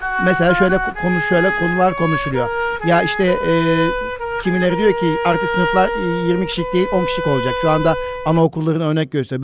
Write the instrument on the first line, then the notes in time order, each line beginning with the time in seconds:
oboe
0.00 F#4
0.46 F4
0.67 F#4
0.95 G#4
1.86 C#5
2.33 A#4
2.80 G#4
3.26 B4
4.19 A#4
4.43 G#4
4.67 A#4
6.56 B4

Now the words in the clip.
Mesela şöyle ko- konu şöyle konular konuşuluyor. Ya işte e, kimileri diyor ki artık sınıflar e, 20 kişilik değil 10 kişilik olacak. Şu anda anaokullarına örnek gösteriyor.